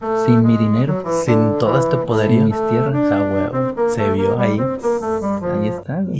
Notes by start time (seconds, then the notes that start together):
0.01 A3
0.42 G#3
0.86 F#3
1.03 E3
1.26 D3
1.63 E3
2.08 A2
2.49 A3
2.91 D4
3.51 C4
3.75 A#3
3.97 A3
4.16 A#3
4.37 G3
4.56 C4
4.82 A#3
5.00 A3
5.20 G3
5.40 F3